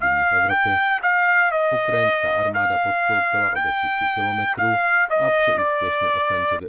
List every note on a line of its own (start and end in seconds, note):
0.00 0.49 F5
0.49 0.99 G5
1.02 1.51 F5
1.51 2.52 D#5
2.54 3.55 F5
3.55 4.57 G5
4.57 5.08 F5
5.09 5.57 D#5
5.57 6.59 D5